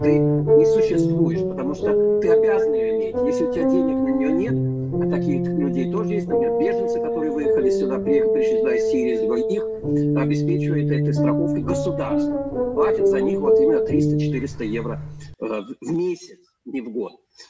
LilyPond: \new Staff \with { instrumentName = "tuba" } { \time 4/4 \tempo 4 = 134 d4 a4 e4 fis4 | gis4 a2 b4 | c'2 c4 f4~ | f2 ais2~ |
ais8 a8 g4 a2~ | a2 d2~ | d4 d'4 cis'4 d'8 cis'8 | b8 a8 g4 a4 d4 | }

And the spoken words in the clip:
Ты не существуешь, потому что ты обязан ее иметь. Если у тебя денег на нее нет, а таких людей тоже есть, например, беженцы, которые выехали сюда, приехали, пришли сюда из Сирии, другой, их обеспечивает этой страховкой государство. Платит за них вот именно 300-400 евро в месяц, не в год.